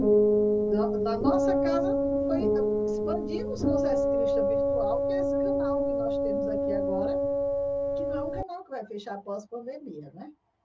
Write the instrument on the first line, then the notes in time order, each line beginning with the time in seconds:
tuba
0.00 G#3
1.23 C#4
2.39 G#3
3.63 C#4